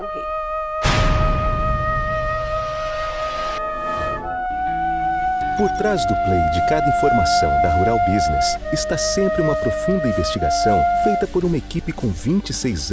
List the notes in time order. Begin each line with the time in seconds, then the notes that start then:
0.00 D#5
4.20 F#5
5.94 F5
8.61 D#5
10.36 F5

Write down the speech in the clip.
o rei. Por trás do play de cada informação da Rural Business está sempre uma profunda investigação feita por uma equipe com 26